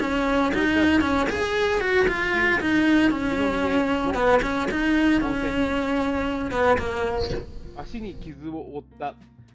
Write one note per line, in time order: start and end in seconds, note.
0.00 0.52 C#4
0.54 1.01 D#4
1.01 1.27 C#4
1.29 1.80 G#4
1.80 2.06 F#4
2.08 2.60 F4
2.60 3.10 D#4
3.10 4.14 C#4
4.14 4.40 B3
4.42 4.68 C#4
4.71 5.20 D#4
5.20 6.51 C#4
6.51 6.77 B3
6.78 7.30 A#3